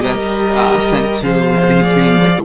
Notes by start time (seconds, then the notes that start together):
0.00 G3 G4 A#4 D#5
1.22 F3 G#4 C5 F5
1.82 D5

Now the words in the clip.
that's uh, sent to I think he's being like the